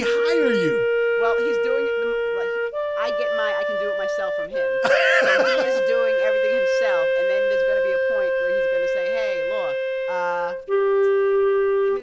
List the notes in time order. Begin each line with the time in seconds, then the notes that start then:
0.00 A#4
2.72 D5
4.50 C5
10.67 G4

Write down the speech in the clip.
hire you? Well, he's doing the like. he- I get my, I can do it myself from him. So he is doing everything himself, and then there's going to be a point where he's going to say, "Hey, Law, uh, give me